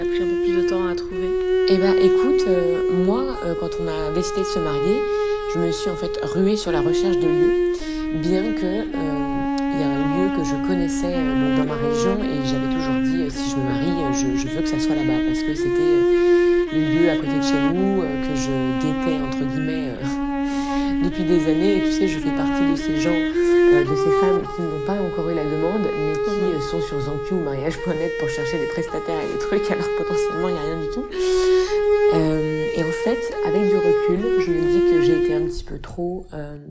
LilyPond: \new Staff \with { instrumentName = "viola" } { \time 4/4 \tempo 4 = 54 f'4 fis'2 gis'4~ | gis'2 f'4 dis'4 | cis'2 c'8 ais8 c'4 | cis'4 dis'4 f'4 dis'8 cis'8 |
c'2 cis'4 dis'4 | cis'8 dis'8 f'8 g'8 gis'2~ | gis'4 ais'4 gis'2 | fis'8 gis'8 ais'4 gis'8. fis'16 f'4 | }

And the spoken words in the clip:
a pris un peu plus de temps à trouver? Eh ben, écoute, moi, quand on a décidé de se marier, je me suis en fait ruée sur la recherche de lieux bien que euh, il y a un lieu que je connaissais euh, donc dans ma région et j'avais toujours dit euh, si je me marie je, je, veux que ça soit là-bas parce que c'était le lieu à côté de chez nous que je guettais entre guillemets depuis des années et tu sais je fais partie de ces gens de ces femmes qui n'ont pas encore eu la demande mais qui mhm. sont sur Zanku ou mariage.net pour chercher des prestataires et des trucs alors potentiellement il y a rien du tout euh, et en fait, avec du recul, je me dis que j'ai été un petit peu trop euh,